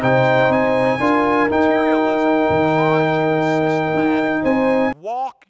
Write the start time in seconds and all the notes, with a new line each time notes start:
0.00 C3 D#4 C5 G5
0.49 C4 G#5
0.99 D4 F4 A#4
1.49 D#4 G5
2.49 D#3
3.94 D#4
4.42 C4 C5 G#5